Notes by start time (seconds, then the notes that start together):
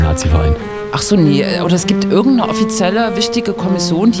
0.00 C4
0.29 A#3
0.59 G#3
1.19 G3
1.49 F3
1.80 G3
2.41 A3
3.01 A#3
3.59 F3